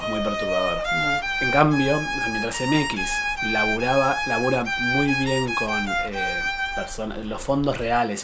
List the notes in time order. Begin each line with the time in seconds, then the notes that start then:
0.00 D#5
0.85 F5
1.21 G5
1.71 G#5
2.52 A#5
2.96 G#5
3.36 G5
3.79 G#5
4.65 G5
5.07 G#5
5.26 A#5
5.47 G#5
5.68 G5
5.86 F5
6.13 G5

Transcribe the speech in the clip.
es muy perturbador Muy. en cambio o sea, mientras MX laburaba labura muy bien con eh, los fondos reales